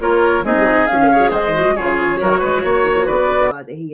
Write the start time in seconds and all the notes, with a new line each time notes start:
0.00 A#3 F4 A#4 C#5
0.43 C4 D#4 G#4 D#5
0.86 C#4 F5
1.11 G#4 C#5
1.30 G#3 C5 D#5
1.53 F#4
1.75 C#3 F4 G#4 C#5
2.19 F#3 F#4 A#4
2.39 G#3 B4
2.63 A#3 C#5
3.06 B3 B4 D5